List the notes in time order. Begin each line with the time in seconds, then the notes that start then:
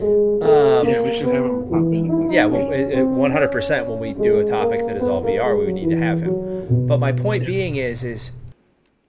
0.00 G#3
0.43 A3
0.84 A#3
1.23 B3
1.70 E3
2.08 E4
2.28 D#4
2.50 C#4
2.93 C4
3.31 C#4
4.18 G#3
4.59 A#3
4.99 B3
5.23 A#3
5.43 G#3
5.64 F#3
5.81 E3
6.24 F#3
6.69 B2